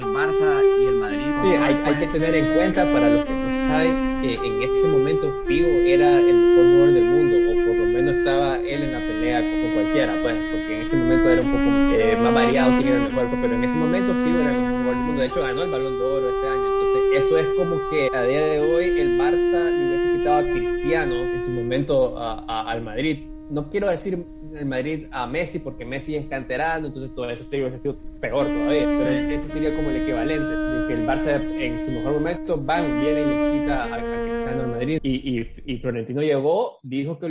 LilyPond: \new Staff \with { instrumentName = "viola" } { \time 4/4 \tempo 4 = 55 g'4 d'4 dis'8 d'8 c'4 | g'4 f'2. | dis'2 e'8 cis'8 ais8 b16 cis'16 | b2 g'2~ |
g'4 f'2. | dis'1~ | dis'2 d'4 dis'4~ | dis'2 d'4 ais4 | }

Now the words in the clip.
el Barça y el Madrid. Sí, hay, hay, que tener en cuenta para los que no saben que en ese momento Figo era el mejor jugador del mundo, o por lo menos estaba él en la pelea con, con cualquiera, pues, porque en ese momento era un poco eh, más variado quién era el mejor, pues, pero en ese momento Figo era el mejor jugador del mundo, de hecho ganó el balón de oro ese año, entonces eso es como que a día de hoy el Barça le hubiese quitado a Cristiano en su momento a, a, al Madrid. No quiero decir el Madrid a Messi porque Messi es canterano, entonces todo eso sí hubiese sido peor todavía, pero sí. ese sería como el equivalente de que el Barça en su mejor momento van, viene y le quita a, a Cristiano al Madrid y, y, y, Florentino llegó, dijo que